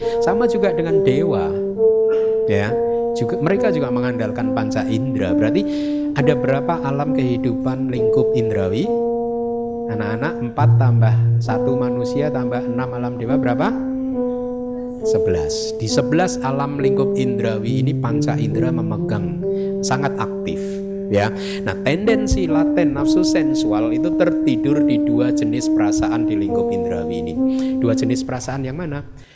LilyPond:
\new Staff \with { instrumentName = "tuba" } { \time 4/4 \tempo 4 = 68 ais4 g4 a4 ais4 | b4 c'4 d'4 b4 | c'4 a4 ais2 | ais,4 b2 c'4 |
b4 a4 b4 g4 | c8 d8 e8 f8 g2~ | g4 c'8 d'8 dis'2 | d'4 dis'4 ais4 c'4 | }